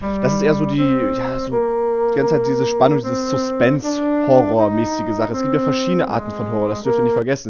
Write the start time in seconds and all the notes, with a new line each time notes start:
0.01 G3
0.76 C4
1.51 A#3
3.02 C4
3.82 D4
4.56 D#4
5.32 C4
6.08 G#3
6.84 A#3